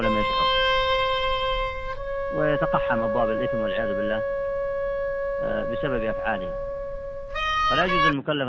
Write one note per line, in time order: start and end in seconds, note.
0.02 1.96 C5
1.96 7.34 C#5
7.34 7.83 D#5
7.87 8.12 C#5